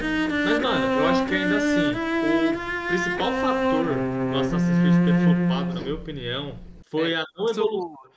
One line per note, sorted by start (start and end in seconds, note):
0.00 0.29 D#4
0.29 0.62 D4
0.63 1.27 C4
1.29 1.93 D4
1.93 2.54 E4
2.54 3.18 F4
3.21 3.85 C4
3.85 4.50 C3
4.50 5.79 F3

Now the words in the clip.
Mas, mano, eu acho que ainda assim, o principal fator do Assassin's Creed ter flopado, na minha opinião, foi É, a não evolução.